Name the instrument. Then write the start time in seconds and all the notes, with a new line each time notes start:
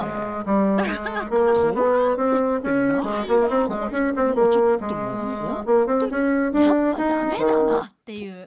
bassoon
0.00 G#3
0.45 G3
0.86 G#3
1.29 A#3
1.74 B3
2.17 C4
2.63 C#4
3.03 G#3
3.27 A#3
3.49 C4
3.68 G#3
3.91 C#4
4.16 C4
4.35 A#3
4.80 G#3
5.65 A#3
5.86 C4
6.10 C#4
6.52 D4
6.97 D#4
7.38 D#3